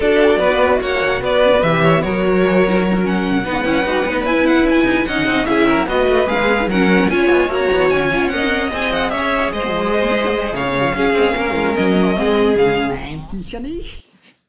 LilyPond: <<
  \new Staff \with { instrumentName = "violin" } { \time 4/4 \tempo 4 = 148 d''2 fis''4 d''4 | e''4 cis''2~ cis''8 fis''8~ | fis''2~ fis''8 gis''8 fis''8 gis''8~ | gis''8 fis''4 e''4 dis''4 f''8~ |
f''8 fis''4 gis''4 ais''4 gis''8~ | gis''8 fis''4 gis''8 fis''8 e''4 dis''8~ | dis''2 f''2~ | f''4 dis''2 f''4 | }
  \new Staff \with { instrumentName = "violin" } { \time 4/4 a'4 b'4 cis''4 b'4~ | b'8 cis''8 ais'2.~ | ais'8 b'2.~ b'8~ | b'8 dis''4 gis'8 ais'8 b'4.~ |
b'8 ais'4 cis''2~ cis''8~ | cis''8 dis''2 cis''4 c''8~ | c''2 cis''4 gis'4 | ais'2 gis'2 | }
  \new Staff \with { instrumentName = "viola" } { \time 4/4 fis'1 | g'4 fis'2~ fis'8 cis'8~ | cis'8 dis'8 e'8 fis'8 dis'8 e'4.~ | e'8 dis'4 e'4 fis'4 gis'8~ |
gis'8 cis'4 f'4 fis'4. | f'8 ais'4 gis'2~ gis'8~ | gis'2. cis'4~ | cis'2 c'4 gis4 | }
  \new Staff \with { instrumentName = "cello" } { \time 4/4 d'4 b4 ais4 b4 | e4 fis2.~ | fis8 b8 cis'8 dis'8 b8 e'4. | dis'8 cis'8 c'8 cis'4 b8 a8 gis8~ |
gis8 fis4 cis'8 b8 ais8 b8 cis'8~ | cis'4. c'4 cis'4 gis8~ | gis2 cis4 cis'8 c'8 | ais8 gis8 fis4 gis4 cis4 | }
>>